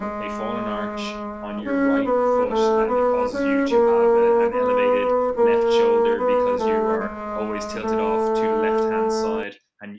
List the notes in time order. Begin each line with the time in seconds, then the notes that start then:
0.00 G#3
1.64 C#4
2.04 B3
2.50 A3
2.87 B3
3.33 C#4
3.69 A#3
4.51 B3
5.35 A#3
6.17 B3
6.58 A3
6.98 G#3
7.81 A3